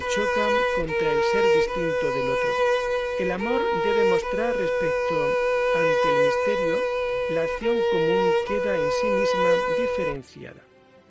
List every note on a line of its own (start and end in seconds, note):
0.00 0.83 B4
0.88 1.67 A#4
1.67 3.36 B4
3.38 4.22 A#4
4.22 7.60 B4
7.61 8.45 A#4
8.45 10.14 B4